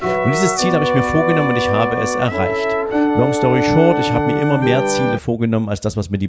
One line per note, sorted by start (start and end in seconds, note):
0.00 0.59 F#3
0.00 2.31 F#4
0.00 0.28 B4
0.00 0.57 E5
0.28 0.57 A#4
0.57 2.30 B3
0.57 2.30 B4
0.57 2.27 D5
2.27 2.88 C#4
2.27 2.89 E4
2.27 4.60 A4
2.27 2.85 E5
2.89 5.19 D4
2.89 4.05 D4
2.89 4.61 F#5
4.05 4.61 D3
4.61 5.18 G3
4.61 5.19 B4
4.61 5.19 G5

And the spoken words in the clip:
Und dieses Ziel habe ich mir vorgenommen und ich habe es erreicht. Long story short, ich habe mir immer mehr Ziele vorgenommen als das, was mir die